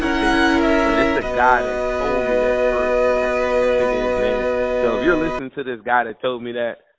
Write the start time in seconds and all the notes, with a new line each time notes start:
0.00 C#4 E4 A#4 F#5
0.62 E5
1.20 B3 F#4 B4 D#5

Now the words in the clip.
I think but it's a guy that told me that first, and I can't think of his name. So if you're listening to this guy that told me that,